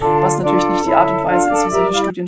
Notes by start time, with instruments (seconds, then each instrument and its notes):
0.00 tuba D3, saxophone D4 F4, flute A4
0.42 tuba D4, saxophone F4 A4, flute D5
0.84 tuba C#4, saxophone E4, flute E5
1.26 tuba D4, saxophone F4, flute F5
1.48 saxophone A4 D5
1.70 tuba G3, saxophone A#4, flute E5
1.92 saxophone E4, flute F5
2.06 flute G5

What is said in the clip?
was natürlich nicht die Art und Weise ist, wie solche Studien